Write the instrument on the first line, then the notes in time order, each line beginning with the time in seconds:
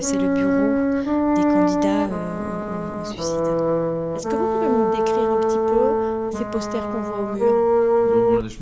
bassoon
0.00 C#4
1.04 D4
2.09 G#3
3.16 E3
4.22 A3
6.32 G#3
7.38 A#3